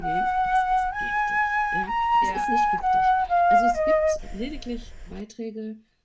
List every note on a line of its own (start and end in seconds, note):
0.00 0.91 F#5
0.91 1.84 G#5
1.86 2.33 A#5
2.33 2.80 G#5
2.80 3.27 F#5
3.28 3.74 F5
3.74 4.21 D#5